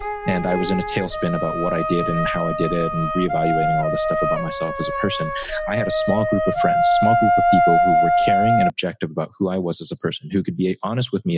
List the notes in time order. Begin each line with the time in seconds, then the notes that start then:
0.00 G#4
1.10 D#5
3.28 F5
3.82 D#5
4.35 C#5
5.48 D#5
6.54 F5